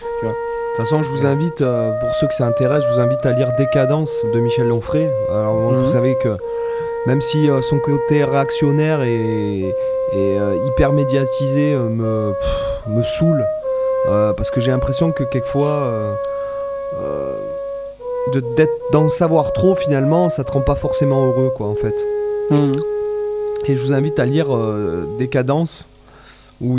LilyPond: \new Staff \with { instrumentName = "horn" } { \time 4/4 \tempo 4 = 75 ais'2 dis''4 d''4 | dis''4 ais'4 c''2 | ais'1 | c''2. cis''4 |
dis''4 c''4 cis''2~ | cis''2~ cis''8 b'8 ais'8 b'8 | cis''4 dis''8 cis''8 c''4 gis'4~ | gis'1 | }